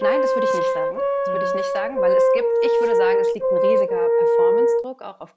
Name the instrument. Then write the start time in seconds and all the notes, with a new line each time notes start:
horn
0.00 C5
0.95 C#5
1.94 C5
2.40 A#4
3.40 C5
3.88 A#4